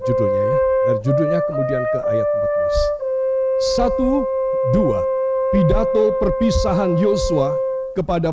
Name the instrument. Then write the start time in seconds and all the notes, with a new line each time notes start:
horn
0.00 C5
1.04 D5
1.52 D#5
2.02 D5
3.00 C5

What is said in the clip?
judulnya ya. Dari judulnya kemudian ke ayat 14. Satu, dua. Pidato perpisahan Yosua kepada